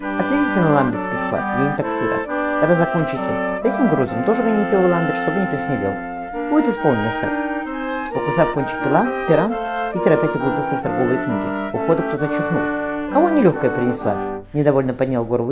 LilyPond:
<<
  \new Staff \with { instrumentName = "flute" } { \time 4/4 \tempo 4 = 133 b'4. c''8 d''2 | c''4 d''4 e''4 d''4 | e''4 f''2.~ | f''2. g''4~ |
g''4 gis''4 ais''4 g''4~ | g''4 f''4 d''4 g''4 | f''8 e''2~ e''8 d''4~ | d''4 b'4 a'4 g'4 | }
  \new Staff \with { instrumentName = "oboe" } { \time 4/4 g'2 a'4 g'4 | a'4 g'2 a'4 | g'4 a'2.~ | a'2 ais'2~ |
ais'4 c''4 d''4 ais'4 | dis''4 c''4 ais'2 | a'4 ais'4 a'8 g'8 fis'4~ | fis'4 g'4 fis'4 d'4 | }
  \new Staff \with { instrumentName = "clarinet" } { \time 4/4 d'2~ d'8 c'8 b4 | e'4 d'4 c'2 | ais4 c'2.~ | c'2 d'4 dis'4~ |
dis'2 f'4 dis'8 f'8 | g'4 a'4 f'4 d'8 cis'8 | d'2 cis'4 d'4~ | d'2 c'16 b16 c'8 b4 | }
  \new Staff \with { instrumentName = "bassoon" } { \time 4/4 g,4 g4 fis4 g4 | a4 b4 c'4 fis4 | g4 f2.~ | f2 ais4 dis'4 |
d'4 c'4 ais4 dis'8 d'8 | c'8 ais8 a4 ais4 e4 | f4 g4 a4 d4~ | d4 g4 d4 g,4 | }
>>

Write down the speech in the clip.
Отвезите на ламбетский склад, где-нибудь так сыро. Когда закончите с этим грузом, тоже гоните его в ламбет, чтобы не плесневел. Будет исполнено, сэр. Покусав кончик пила, пера, Питер опять углубился в торговые книги. У входа кто-то чихнул. «Кого нелегкая принесла?»– недовольно поднял голову